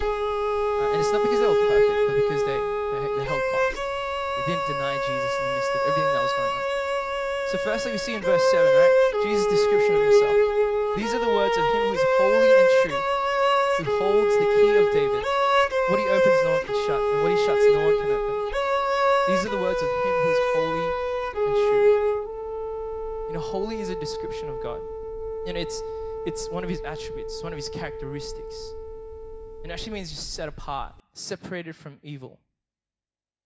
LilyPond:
\new Staff \with { instrumentName = "violin" } { \time 4/4 \tempo 4 = 64 gis'2.~ gis'8 c''8 | cis''1~ | cis''8. c''4 gis'2 ais'16~ | ais'8. c''4 cis''4 gis'4~ gis'16~ |
gis'16 cis''8 c''4 gis'2 cis''16~ | cis''8. b'2 gis'4 a'16~ | a'1~ | a'1 | }